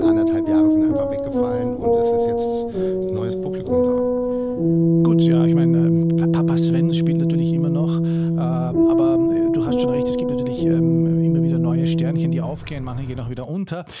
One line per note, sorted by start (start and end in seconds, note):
0.00 0.43 E4
0.43 0.89 D#4
0.89 1.33 C#4
1.33 1.79 B3
1.81 2.73 A#3
2.73 3.65 F#3
3.68 4.57 B3
4.57 8.72 E3
8.74 9.66 E4
9.66 10.57 B3
10.57 12.42 E3